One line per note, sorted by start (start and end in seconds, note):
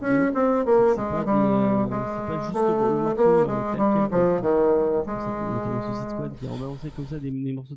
0.00 0.32 C#4
0.34 0.65 C4
0.65 0.95 A#3
0.95 1.24 G#3
1.24 1.87 G3
1.90 2.52 G#3
2.52 3.16 A3
3.16 3.46 A#3
3.46 3.77 G#3
3.77 4.08 G3
4.11 4.41 F3
4.41 5.04 D#3
5.06 6.32 G#3